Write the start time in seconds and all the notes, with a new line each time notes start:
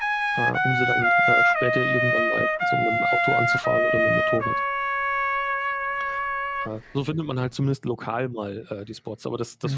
0.00 G#5
0.54 F#5
1.03 F5
1.54 D#5
2.59 F5
3.63 D#5
4.40 C#5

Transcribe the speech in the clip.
äh, um sie dann äh, später irgendwann mal so mit dem Auto anzufahren oder mit dem Motorrad. So findet man halt zumindest lokal mal äh, die Spots, aber das, das Mhm.